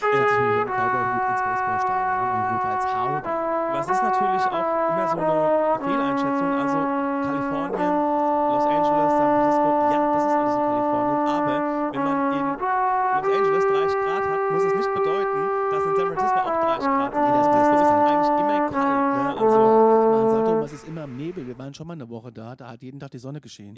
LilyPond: \new Staff \with { instrumentName = "trombone" } { \time 4/4 \tempo 4 = 93 gis'4 fis'2.~ | fis'4 e'4 fis'4 e'4 | dis'4 cis'2. | d'1~ |
d'2~ d'8 cis'4 fis'8~ | fis'8 g'2.~ g'8~ | g'4 fis'8 e'8 cis'8 d'4.~ | d'4 cis'4 a2 | }